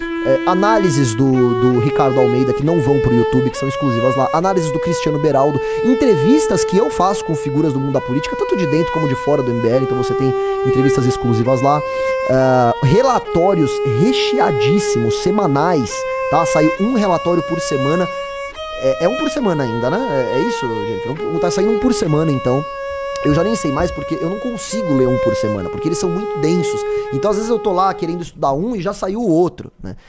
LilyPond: \new Staff \with { instrumentName = "violin" } { \time 4/4 \tempo 4 = 68 e'4. fis'8 gis'4 a'4 | cis''4 b'4 a'2~ | a'4 b'2 g'4~ | g'4 c''4 ais'4 gis'4~ |
gis'2 c''4 cis''4~ | cis''4 dis''4 ais'2 | gis'4 cis''2. | c''4 gis'2. | }